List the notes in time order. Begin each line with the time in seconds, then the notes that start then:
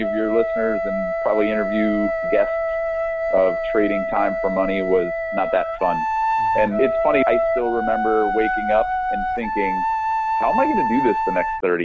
0.00 E5
5.78 A5
6.70 E5
7.60 F#5
9.41 A5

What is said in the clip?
of your listeners and probably interview guests of trading time for money was not that fun. Mm-hmm. And it's funny, I still remember waking up and thinking, how am I going to do this the next 30